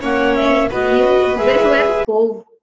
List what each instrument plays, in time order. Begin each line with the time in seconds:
0.00 double bass A#3, viola C#4, violin C#5, clarinet F#5
0.35 clarinet E5
0.69 double bass B3, viola F#4, violin B4, clarinet D#5
1.36 double bass G#3, viola G#4, clarinet E5